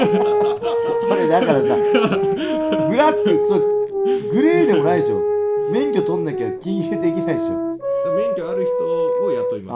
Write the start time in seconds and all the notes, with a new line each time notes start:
0.00 G#4
0.61 A#4
1.48 G#4
2.11 G4
2.37 D#4
2.99 G#4
3.89 G4
4.20 G#4
6.29 F#4
6.64 E4
7.79 C#5
8.40 B4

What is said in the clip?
それだからさブラックそうグレーでもないでしょ。免許取んなきゃ金融できないでしょ。免許ある人を雇います。